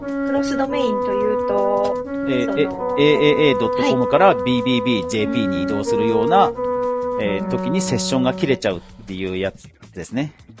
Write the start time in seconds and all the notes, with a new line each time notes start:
0.00 C#4
0.68 B3
2.03 C#4
2.77 B3
5.16 C#4
5.84 A#3
6.54 B3
7.23 F#3